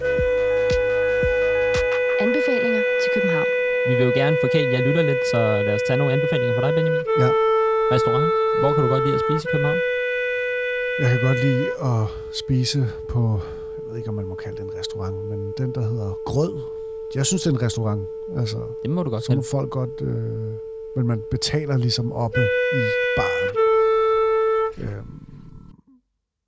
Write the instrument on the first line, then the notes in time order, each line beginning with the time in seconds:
clarinet
0.00 B4
7.05 A4
9.44 B4
11.76 A4
22.32 B4
23.54 A4